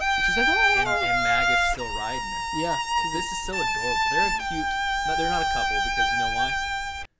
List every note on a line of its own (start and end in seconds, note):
0.00 0.85 G5
0.85 1.73 F5
1.78 3.52 A#5
3.52 4.39 A5
4.39 7.04 G5